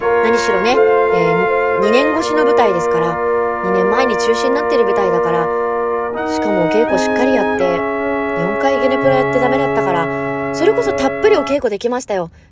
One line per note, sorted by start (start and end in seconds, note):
0.00 0.72 A#3
0.00 6.12 F4
0.00 0.73 A#4
0.00 0.73 C#5
0.72 2.16 A3
0.72 1.09 C5
0.72 1.81 F5
1.09 1.45 A#4
1.47 2.14 C5
1.81 2.18 D#5
2.14 6.16 A#3
2.14 6.84 A#4
2.14 6.16 D5
6.14 7.58 D#4
6.14 6.88 D#4
6.14 6.87 F#5
6.86 7.58 C4
6.86 11.55 G#4
6.86 7.59 G#5
7.58 11.55 C#4
7.58 9.02 C#4
7.58 11.55 E5
9.02 10.83 C#3
10.85 11.55 C#4